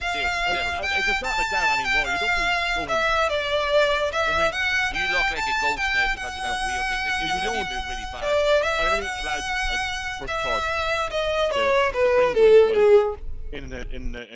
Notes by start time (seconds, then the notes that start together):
0.00 F5
0.82 G5
1.23 A5
1.84 G5
2.04 F5
2.88 E5
3.29 D5
4.12 E5
4.52 F#5
4.94 G5
5.35 A5
5.76 G5
6.16 F#5
8.21 D5
8.62 E5
9.01 F#5
10.27 E5
11.10 D#5
11.51 C#5
11.93 B4
12.34 A4
12.73 G#4